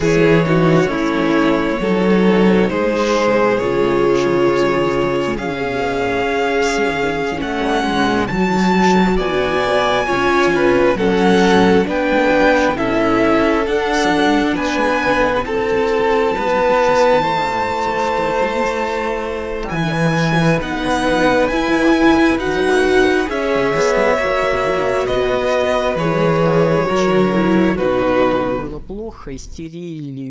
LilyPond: <<
  \new Staff \with { instrumentName = "violin" } { \time 4/4 \tempo 4 = 67 cis''2. c''4 | cis''2 f''2~ | f''16 fis''4 a''4 gis''4.~ gis''16~ | gis''16 fis''4 g''4 e''4 fis''8.~ |
fis''16 gis''4 a''2~ a''8.~ | a''2 gis''4 fis''4 | gis''4 fis''4 e''2 | dis''4 cis''2 b'4 | }
  \new Staff \with { instrumentName = "violin" } { \time 4/4 gis'8 fis'8 e'4 a'4 gis'4~ | gis'2 cis''2~ | cis''2~ cis''16 d''4 cis''8 b'16~ | b'16 a'4 b'4 a'4.~ a'16~ |
a'16 b'4 a'4 b'4 c''8.~ | c''2 b'2~ | b'2 cis''2 | b'2 ais'4 fis'4 | }
  \new Staff \with { instrumentName = "viola" } { \time 4/4 e'8 dis'8 cis'4 dis'2 | f'2 gis'2~ | gis'16 cis'4 fis'2 f'8.~ | f'16 cis'4 d'4 e'4 d'8.~ |
d'4~ d'16 e'2~ e'8.~ | e'2. dis'4 | e'4 fis'4 gis'4 fis'4~ | fis'4 gis'4 fis'8 e'8 dis'4 | }
  \new Staff \with { instrumentName = "cello" } { \time 4/4 e4 a4 fis4 gis4 | cis2 cis'2~ | cis'16 a8 gis8 fis4 b4 cis'8.~ | cis'16 fis4 b4 cis'4 d'8.~ |
d'16 b4 c'4 b4 a8.~ | a2 e4 b4 | e'4 dis'4 cis'8 b8 ais4 | b4 e4 fis4 b,4 | }
>>